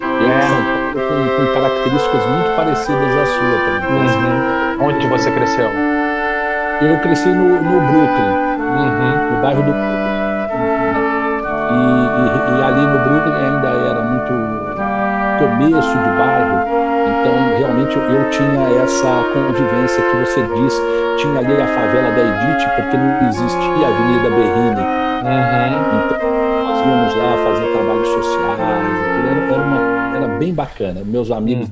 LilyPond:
<<
  \new Staff \with { instrumentName = "flute" } { \time 4/4 \tempo 4 = 63 c''4 e''4 fis''4 g''4~ | g''4 a''4 fis''2 | g''4 fis''4 e''4. d''8~ | d''1~ |
d''8 f''2 dis''4 cis''8~ | cis''8 c''4 cis''4 dis''4 f''8 | fis''8 gis''4 fis''4 f''8 dis''4 | f''8 dis''8 cis''4 c''8 ais'4. | }
  \new Staff \with { instrumentName = "oboe" } { \time 4/4 g'4 c''2 d''4 | c''8 ais'8 a'2. | b'4 fis'4 b'4 a'4 | fis'2.~ fis'8 g'8~ |
g'8 f'4 ais'4. a'8 ais'8~ | ais'8 a'4 ais'4 gis'4.~ | gis'8 cis''4. dis''8 gis'8 ais'8 c''8~ | c''4. ais'8 a'4 f'4 | }
  \new Staff \with { instrumentName = "clarinet" } { \time 4/4 e'4 g'4 a'4 g'8 f'8 | e'2 d'2~ | d'2. cis'4 | a2.~ a8 ais8~ |
ais8 c'4 cis'4 dis'4 f'8~ | f'2~ f'8 dis'4 cis'8 | dis'8 f'4. dis'8 cis'4 c'8~ | c'8 f'4. dis'8 cis'4. | }
  \new Staff \with { instrumentName = "bassoon" } { \time 4/4 c4 c'4 b8 a8 b4 | c'4 cis'4 d'2 | b4 a4 g4 a4 | d2.~ d8 g8~ |
g8 a4 ais4 c'4 cis'8 | dis'8 f'4 ais4 c'4 cis'8~ | cis'8 f4 ais8 c'8 cis'8 c'8 ais8 | a4 ais4 f4 ais,4 | }
>>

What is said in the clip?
Eu é. em São Paulo com, com, características muito parecidas à sua também. Uhum. É, Onde você cresceu? Eu cresci no, no Brooklyn, uhum. no bairro do Brooklyn. Uhum. Né? E, e, e, ali no Brooklyn ainda era muito começo de bairro, então realmente eu, tinha essa convivência que você disse, tinha ali a favela da Edith, porque não existia a Avenida Berrini. Uhum. Então nós íamos lá fazer trabalhos sociais e tudo, era, era, uma, era bem bacana. Meus amigos uhum.